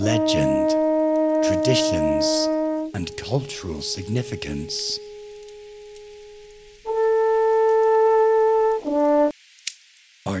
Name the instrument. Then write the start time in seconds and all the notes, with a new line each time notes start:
horn
0.00 D#4
2.92 G#4
6.85 A4
8.85 D4